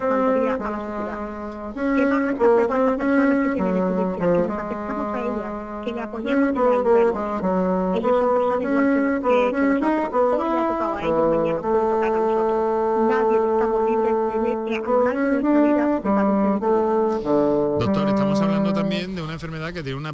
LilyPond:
\new Staff \with { instrumentName = "bassoon" } { \time 4/4 \tempo 4 = 101 c'4 gis2 cis'4 | ais8 c'8 cis'4 fis4 f8 gis8~ | gis2~ gis8 cis'8 b8 ais8 | gis8 fis4 b4 cis'4 b8 |
cis'8 dis'8 b8 e'4 e4 a8~ | a1~ | a4 b8 cis'8 d'4 g4 | a4 d4 g2 | }